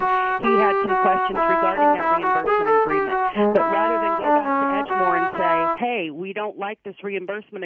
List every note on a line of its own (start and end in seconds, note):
0.00 0.42 F#4
0.43 0.88 G4
0.88 1.32 F#4
1.36 1.76 E4
1.76 1.98 D4
1.99 2.21 E4
2.22 2.44 F#4
2.46 2.65 G#4
2.65 2.87 A4
2.89 3.10 G4
3.10 3.32 F#4
3.35 3.56 G#3
3.56 4.22 E4
4.23 4.43 D4
4.43 4.88 C#4
4.88 5.33 F#4
5.33 5.78 E4